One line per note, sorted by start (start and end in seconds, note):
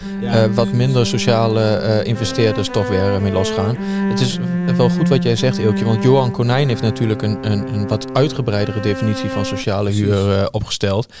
0.01 2.14 G3
2.14 2.68 C4
2.68 3.19 B3
3.19 3.73 A3
3.76 4.30 G3
4.31 5.36 F3
5.36 6.42 G3
6.42 8.57 C3
8.57 9.64 C4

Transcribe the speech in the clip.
ja, uh, wat minder sociale uh, investeerders toch weer mee losgaan. Het is wel goed wat jij zegt, Eelkje, want Johan Konijn heeft natuurlijk een, een, een wat uitgebreidere definitie van sociale huur opgesteld.